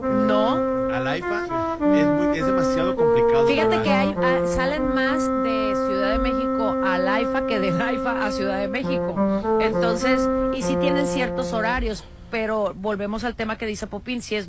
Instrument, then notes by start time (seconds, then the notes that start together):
bassoon
0.00 C4
1.21 F4
1.48 E4
1.79 D4
2.38 C4
2.96 A#3
3.55 A3
3.84 G3
4.14 F3
4.74 C4
8.82 F3
9.15 G3
9.41 A3
9.71 F3
9.99 C4
10.60 F3